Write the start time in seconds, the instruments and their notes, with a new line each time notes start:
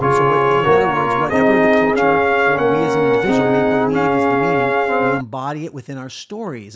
0.00 tuba C#3, trombone F4, horn G#4, trumpet C#5
0.63 tuba A#3, trombone F#4, horn A#4
0.95 trombone F4
1.28 tuba C4, trombone D#4, horn G#4, trumpet D#5
1.94 tuba C#4, trombone C#4, trumpet F5
2.57 tuba A#3, horn A#4, trumpet F#5
3.25 tuba C4, trombone D#4, horn G#4
3.91 trombone C#4, tuba C#4, trumpet F5
4.87 trombone C4